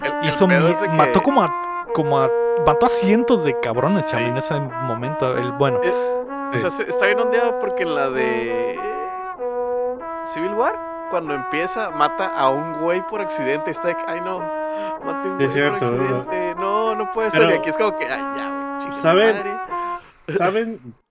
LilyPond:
\new Staff \with { instrumentName = "trombone" } { \time 4/4 \tempo 4 = 96 d'4 dis'4 f'4 ais4~ | ais2 dis'4. e'8 | dis'8 cis'8 b4 cis'4 b4~ | b4 a8 b8 fis'4 b4 |
e'2 fis'4 e'4~ | e'4 dis'4 e'4 dis'4 | cis'4 fis'8 cis'8 dis'8 f'8 fis'8 e'8 | dis'4 cis'2 fis'8 f'8 | }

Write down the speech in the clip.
El- Hizo mi- Mató que- como a, como a. Mató a cientos de cabrones, Cham, Sí. en ese momento. El bueno. Eh, Sí. O sea, se- está bien ondeado porque en la de eh, Civil War, cuando empieza, mata a un güey por accidente. Está de que, ay no, maté a un güey por accidente. No, no puede ser. Y Pero- aquí es como que, ay, ya, güey, chinga tu ¿Saben? madre. ¿Saben?